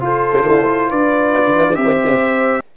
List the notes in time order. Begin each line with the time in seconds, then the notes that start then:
0.00 F4 A4 C5
0.48 E4
0.88 D4 B4 D5
1.74 C4 G4 C5 E5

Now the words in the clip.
pero al final de cuentas